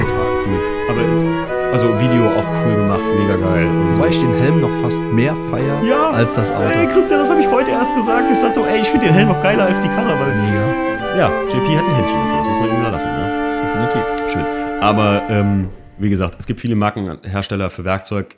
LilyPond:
<<
  \new Staff \with { instrumentName = "flute" } { \time 4/4 \tempo 4 = 123 b'2~ b'8 cis''8 dis''4 | e''4 dis''4 cis''4 b'4~ | b'2.~ b'8 c''8~ | c''8 d''8 e''16 f''16 e''4 g''4 a''8~ |
a''8 g''4 fis''2 g''8~ | g''2.~ g''8 ais''8~ | ais''8 a''4. g''8 f''4.~ | f''1 | }
  \new Staff \with { instrumentName = "violin" } { \time 4/4 fis'4 gis'4. ais'8 b'4~ | b'2 a'4 gis'4~ | gis'2.~ gis'8 a'8~ | a'8 g'2.~ g'8~ |
g'8 a'2. b'8~ | b'4. c''4 d''8 c''8 d''8~ | d''4. cis''4 a'4.~ | a'1 | }
  \new Staff \with { instrumentName = "viola" } { \time 4/4 dis'2 e'4 fis'4 | e'4 gis'4 e'2~ | e'1~ | e'8 d'4 c'4 g4 c'8 |
d'8 e'4 d'2~ d'8~ | d'4. e'4 g'4. | f'8 e'8 d'8 e'4 d'4.~ | d'1 | }
  \new Staff \with { instrumentName = "double bass" } { \time 4/4 b4 gis4 e4 b4 | gis4 e4 a4 e4~ | e2.~ e8 a8 | b8 c'8 b8 c'4 b4 c'8~ |
c'8 cis'4 d'4 d4 g8~ | g4. c'4 b8 a8 g8~ | g8 a2 d'4.~ | d'1 | }
>>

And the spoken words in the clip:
Brutal. Cool. Aber, äh, also Video auch cool gemacht, mega geil. Und wobei so. ich den Helm noch fast mehr feier ja, als das Auto. Ey, Christian, das habe ich heute erst gesagt. Ich sag so, ey, ich finde den Helm noch geiler als die Karre. Weil, Mega. ähm, ja, JP hat ein Händchen dafür, das muss man ihm lassen. Ne? Definitiv. Schön. Aber ähm, wie gesagt, es gibt viele Markenhersteller für Werkzeug.